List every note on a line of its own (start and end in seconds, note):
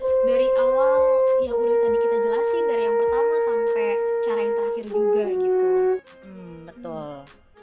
0.00 1.50 C5
1.50 4.87 A#4
4.90 5.24 G#4
5.24 5.99 F#4